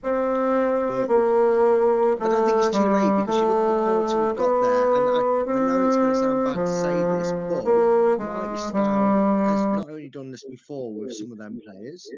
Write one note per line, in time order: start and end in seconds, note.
0.03 1.08 C4
1.08 2.17 A#3
2.19 2.72 A3
2.72 3.25 G3
3.25 4.34 A3
4.36 5.45 B3
5.45 6.54 C4
6.54 7.63 F3
7.64 8.17 A#3
8.17 8.72 G#3
8.72 9.81 G3